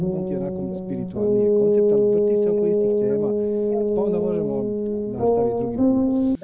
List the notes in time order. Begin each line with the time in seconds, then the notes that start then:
0.00 F#3
1.14 G#3
5.19 A#3
5.77 C4